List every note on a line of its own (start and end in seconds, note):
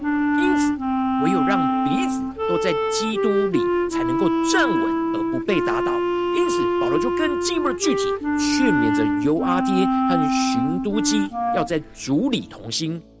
0.00 0.77 D4
0.77 2.33 C4
2.35 3.13 A4
3.13 3.51 G4
3.51 3.89 F4
3.89 5.45 E4
5.45 7.79 F4
7.79 8.18 G4
8.20 9.34 D4
9.34 10.88 C4
10.88 11.27 D4
11.28 11.67 A#3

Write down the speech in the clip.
因此，唯有让彼此都在基督里，才能够站稳而不被打倒。因此，保罗就更进一步的具体劝勉着犹阿爹和寻都基要在主里同心。